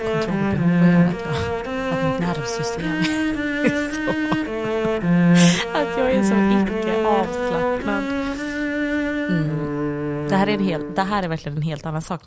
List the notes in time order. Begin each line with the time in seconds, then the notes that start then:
0.00 A3
0.29 G3
0.57 F3
1.11 A#3
1.65 C4
2.24 A#3
2.80 D#4
3.34 D4
3.90 D#4
4.45 A3
5.01 F3
5.55 A#3
6.11 G3
6.68 A3
7.24 B3
7.82 C#4
8.36 D4
9.45 D3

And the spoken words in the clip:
kontrollbehov att göra. Att, jag, att mitt nervsystem är så... Att jag är så icke avslappnad. Mm. Det här, är en hel, det här är verkligen en helt annan sak,